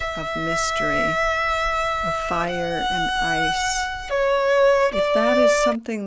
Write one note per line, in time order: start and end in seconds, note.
0.00 2.47 E5
2.47 4.09 F#5
4.09 4.92 C#5
4.92 5.75 D5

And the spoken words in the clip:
of mystery, of fire and ice. If that is something